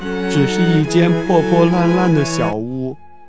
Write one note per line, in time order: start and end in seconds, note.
0.00 0.85 F#3
0.00 0.43 C#4
0.00 0.85 A4
0.00 0.83 F#5
0.43 0.85 D#4
0.83 1.24 E3
0.83 2.53 E4
0.83 1.27 G#4
0.83 2.52 G#5
1.24 1.67 F#3
1.24 1.70 A4
1.70 2.11 G#3
1.70 2.12 B4
2.11 2.53 E3
2.11 2.53 C#5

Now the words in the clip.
只是一间破破烂烂的小屋，